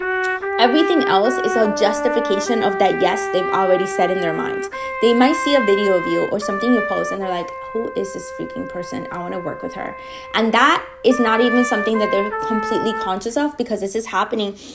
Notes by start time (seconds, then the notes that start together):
0.00 F#4
0.41 G4
1.23 F#4
1.63 D4
2.45 G4
4.71 C5
6.40 D5
7.20 C5
11.09 D5
11.93 C5
12.31 A4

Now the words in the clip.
Everything else is a justification of that yes they've already said in their mind. They might see a video of you or something you post and they're like, who is this freaking person? I want to work with her. And that is not even something that they're completely conscious of because this is happening